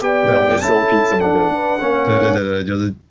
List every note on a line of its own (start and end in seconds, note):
0.00 0.60 B3
0.00 0.59 G4
0.00 0.63 D5
0.00 0.60 G5
0.60 1.20 C#4
0.60 1.19 E4
0.60 1.52 A4
0.60 1.20 A5
1.19 1.79 D4
1.19 1.81 D4
1.19 2.38 F#5
1.54 1.80 B4
1.80 2.38 A#3
1.80 2.38 C#4
1.80 2.38 C#5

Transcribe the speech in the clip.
那种 SOP 什么的？对对对对，就是